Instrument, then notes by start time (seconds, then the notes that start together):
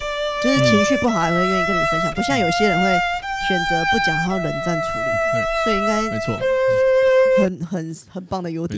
violin
0.00 D5
1.07 E5
2.15 F5
3.21 G5
4.29 E5
6.40 C5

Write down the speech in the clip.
就是情绪不好也会愿意跟你分享，不像有些人会选择不讲，然后冷战处理的。对，所以应该没错，很很很棒的优点。